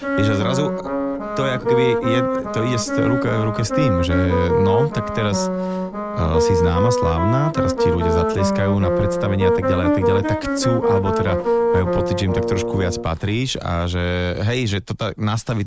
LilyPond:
\new Staff \with { instrumentName = "bassoon" } { \time 4/4 \tempo 4 = 147 cis'4 fis4 cis4 gis4 | ais4 c'4 gis4 cis'4 | gis4 c'4 cis'8 b8 ais4 | gis4 fis4. gis4 ais8~ |
ais8 b4 e'4 c'8 ais8 a8~ | a8 g4 f4. ais8 c'8 | d'8 ais8 dis'8 cis'8 c'8 ais8 a8 f8 | ais4 f4 ais,2 | }